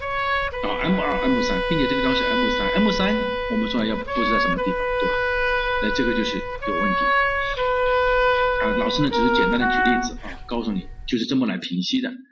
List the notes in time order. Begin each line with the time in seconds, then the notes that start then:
0.00 C#5
0.52 B4
4.06 C#5
4.56 B4
6.61 C#5
7.56 B4
9.10 A#4
9.59 F#4